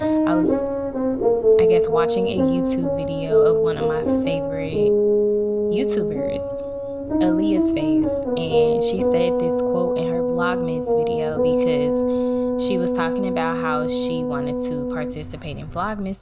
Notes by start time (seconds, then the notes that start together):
0.00 D#4
0.48 C#4
0.93 C4
1.21 A#3
1.42 A3
1.87 A#3
2.36 C4
2.82 C#4
3.29 A3
3.80 A#3
4.05 C4
4.24 C#4
4.73 G#3
6.14 C#4
7.10 D#4
7.55 E4
7.78 D#4
8.03 C#4
8.25 B3
8.50 A#3
8.98 B3
10.86 A#3
11.35 B3